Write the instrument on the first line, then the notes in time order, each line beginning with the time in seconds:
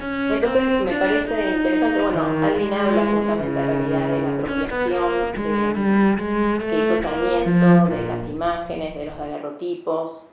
cello
0.00 C#4
0.45 C4
0.89 D4
1.26 D#4
2.14 D#3
2.57 G#3
3.39 C#3
4.47 C#4
4.70 B3
4.91 A#3
5.36 G#3
5.75 G3
6.18 G#3
6.60 A3
7.03 A#3
7.45 F3
7.88 A#2